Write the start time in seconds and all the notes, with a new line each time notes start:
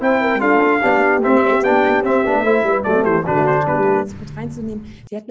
0.00 C4 E4 C5 G5
0.20 A#4
0.39 D4 F4 A4 F5
0.80 B3 D4 G4
1.22 C4 E5
1.62 B3 D4 G5
2.03 C4 E5
2.25 B3 D4
2.43 A3 E4 C5
2.63 G3 B4
2.82 F#3 A3 A4 D5
3.03 E3 G4 C5
3.23 D3 D4 F#4 B4
3.46 C5
3.66 G3 G4 B4